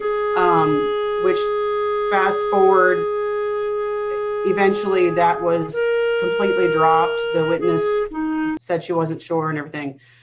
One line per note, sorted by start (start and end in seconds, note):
0.00 5.70 G#4
5.72 7.59 A#4
7.59 8.06 G#4
8.10 8.57 D#4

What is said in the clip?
Um, which fast forward, eventually that was completely dropped. The witness said she wasn't sure and everything.